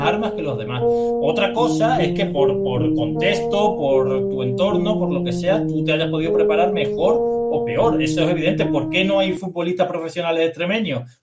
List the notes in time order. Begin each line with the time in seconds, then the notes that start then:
0.00 G#3
0.78 A#3
1.56 D#3
1.96 F3
2.36 G3
2.76 D#3
3.15 A#3
3.89 G3
4.69 F3
5.45 D#3
6.24 G#3
7.02 A#3
7.81 D#3
8.60 D#4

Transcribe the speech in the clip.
armas que los demás. Otra cosa es que por, por contexto, por tu entorno, por lo que sea, tú te hayas podido preparar mejor o peor. Eso es evidente. ¿Por qué no hay futbolistas profesionales extremeños?